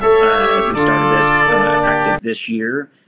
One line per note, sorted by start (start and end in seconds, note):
0.00 0.73 A3
0.00 0.38 A4
0.00 0.74 C#5
0.00 0.73 E5
0.39 0.76 G4
0.73 1.46 D3
0.73 1.47 F4
0.73 1.81 A4
0.73 2.19 D5
1.46 2.19 A#3
1.46 2.19 D4
1.81 2.18 G4